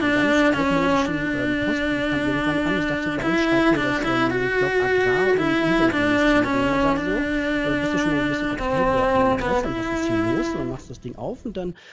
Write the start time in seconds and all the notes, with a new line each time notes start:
0.00 D4
0.53 C#4
1.05 D4
3.21 E4
3.76 D4
4.03 E4
4.30 F#4
5.37 E4
5.91 D4
6.43 C#4
6.96 D4
8.59 C4
9.39 B3
9.63 E4